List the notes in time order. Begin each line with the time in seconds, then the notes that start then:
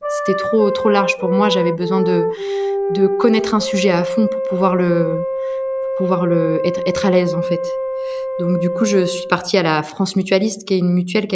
0.01 D5
0.57 C5
1.19 B4
1.78 A4
2.36 G4
3.57 C5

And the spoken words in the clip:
C'était trop, trop large pour moi. J'avais besoin de, de connaître un sujet à fond pour pouvoir le, pour pouvoir le, être, être à l'aise en fait. Donc du coup, je suis partie à la France Mutualiste, qui est une mutuelle qui